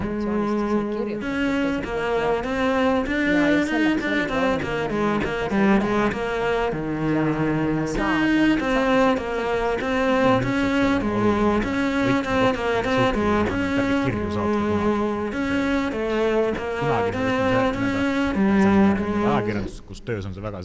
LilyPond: \new Staff \with { instrumentName = "cello" } { \time 4/4 \tempo 4 = 98 gis2 cis'4 ais4 | c'4 d'4 dis'8 d'8 c'8 ais8 | gis8 ais8 g8 gis8 ais4 dis4~ | dis4 dis'4 c'4 ais4 |
c'4 cis'4 gis4 cis'4 | c'8 ais8 c'8 gis8 cis'4 gis4~ | gis4 cis'4 a4 ais4 | c'4 cis'4 g4 gis4 | }